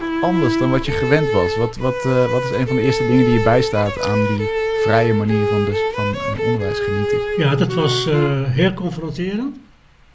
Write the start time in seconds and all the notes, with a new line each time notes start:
0.00 E4
0.85 A4
1.79 B4
2.65 A4
3.73 B4
3.85 C#5
3.96 B4
4.38 A4
5.28 G#4
5.72 A4
5.93 B4
6.13 C#5
6.37 A4
6.59 G#4
7.67 F#4
8.12 F4